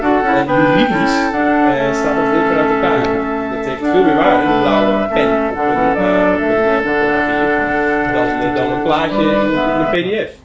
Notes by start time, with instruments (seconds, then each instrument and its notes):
0.00 bassoon D4, clarinet F#4, oboe A4, flute F#5
0.22 bassoon C#4, clarinet E4
0.45 bassoon B3, clarinet D4, oboe B4, flute G5
0.89 bassoon C#4, clarinet E4, oboe A4
1.31 bassoon D4, clarinet D4, flute F#5
1.74 bassoon A3, clarinet C#4, flute E5
3.79 clarinet D4, bassoon D4, flute F#5
4.01 bassoon C#4
4.21 bassoon B3, oboe B4
4.43 bassoon A3
4.64 bassoon G3, flute E5
5.09 bassoon A3, clarinet C#4, oboe A4
5.53 bassoon D3, clarinet D4, flute F#5
5.73 bassoon E3, clarinet C#4
5.94 bassoon F#3, clarinet D4, flute D5
6.38 bassoon A3, flute E5
6.60 clarinet C#4
6.82 bassoon D3, clarinet D4, flute F#5
9.07 bassoon G3, oboe B4, flute D5
9.50 bassoon G#3, clarinet B3, flute E5